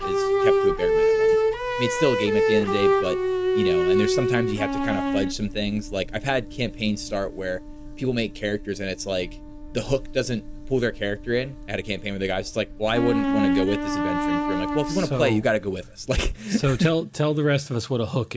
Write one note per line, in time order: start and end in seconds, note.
0.00 0.76 G4
0.78 1.53 A4
1.53 2.25 B4
2.25 2.63 A4
2.66 3.04 G4
3.04 4.56 F#4
4.57 5.31 C#4
5.31 12.90 D4
12.94 13.66 C#4
13.66 15.18 D4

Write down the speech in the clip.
Is kept to a bare minimum. I mean, it's still a game at the end of the day, but you know, and there's sometimes you have to kind of fudge some things. Like I've had campaigns start where people make characters and it's like the hook doesn't pull their character in. I had a campaign with the guy's It's like, "Well, I wouldn't want to go with this adventuring crew." I'm like, "Well, if you want to So- play, you got to go with us." Like, So tell tell the rest of us what a hook